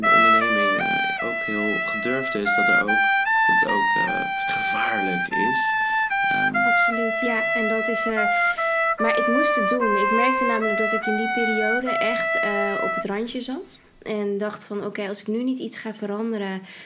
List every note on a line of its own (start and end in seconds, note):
0.02 0.41 E5
0.41 0.79 D5
0.79 1.18 G5
1.18 2.41 E5
2.44 2.85 F5
2.87 3.25 G5
3.25 3.66 A5
3.67 4.07 A#5
4.07 5.29 G5
5.30 6.10 A5
6.10 6.50 G5
6.53 6.92 F5
6.92 8.14 E5
8.15 8.56 F5
8.56 8.97 E5
8.98 9.80 D5
9.80 10.60 C5
10.60 11.01 E5
11.02 11.83 F#5
11.85 13.07 E5